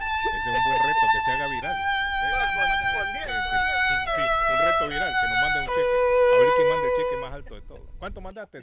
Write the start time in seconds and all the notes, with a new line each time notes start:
0.00 A5
1.62 G5
3.27 F#5
4.06 E5
4.90 F#5
5.67 B4